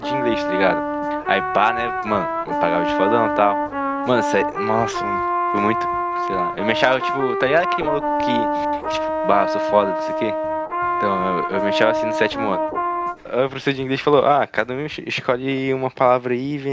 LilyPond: \new Staff \with { instrumentName = "trombone" } { \time 4/4 \tempo 4 = 146 d'2. fis'4~ | fis'4 e'4 d'2~ | d'4 cis'4 d'4 g'4 | f'1 |
dis'4 f'8 g'4 f'8 dis'8 d'8~ | d'4. dis'2~ dis'8~ | dis'2 f'2 | dis'2 cis'8 dis'8 f'4 | }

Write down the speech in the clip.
de inglês, tá ligado? Aí pá, né, mano, me pagava de fodão e tal. Mano, sério, nossa, foi muito. Sei lá. Eu me achava, tipo, tá ligado aquele maluco que, tipo, bah, eu sou foda, não sei o quê? Então, eu, eu me achava assim no sétimo ano. Aí o professor de inglês falou, ah, cada um es- escolhe uma palavra aí, vem